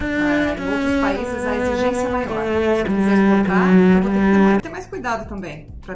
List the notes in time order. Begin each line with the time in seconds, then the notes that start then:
0.00 D4
0.58 C#4
1.15 B3
2.27 A3
2.87 G3
3.46 F#3
4.02 G3